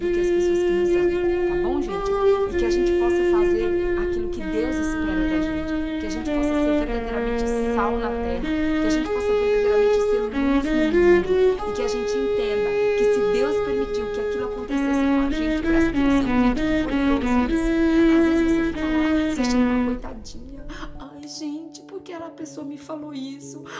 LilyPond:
\new Staff \with { instrumentName = "viola" } { \time 4/4 \tempo 4 = 96 f'2. g'4 | f'2. dis'4~ | dis'2 d'4 ais4~ | ais4. dis'4 gis'4.~ |
gis'8 cis'8 dis'8 f'8 fis'8 gis'4.~ | gis'2.~ gis'8 cis'8~ | cis'8 dis'8 e'8 cis'8 b8 dis'8 cis'8 b8 | e'2 dis'4 b4 | }